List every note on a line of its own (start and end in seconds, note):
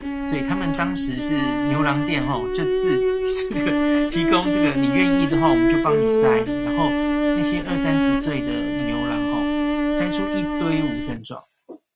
0.02 1.17 C#4
1.17 2.33 D4
2.33 3.51 F#4
3.53 4.12 D4
4.12 4.41 E4
4.43 4.72 D4
4.72 5.29 C#4
5.29 5.86 E4
5.86 6.45 A3
6.46 7.64 D4
7.66 8.21 C#4
8.21 11.16 D4